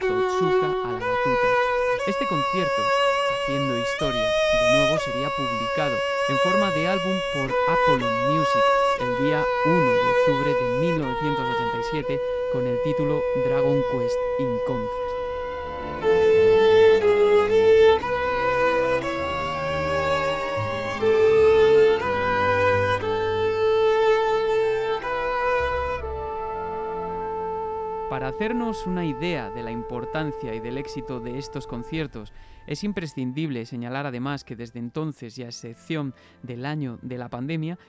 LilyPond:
\new Staff \with { instrumentName = "violin" } { \time 4/4 \tempo 4 = 60 fis'4 b'4 cis''2 | dis''4 cis''2~ cis''8 b'8 | cis''4 b'2 ais'4 | b'1 |
a'4 gis'8 a'8 b'4 cis''4~ | cis''4 a'4 b'4 a'4~ | a'4 b'4 a'2~ | a'1 | }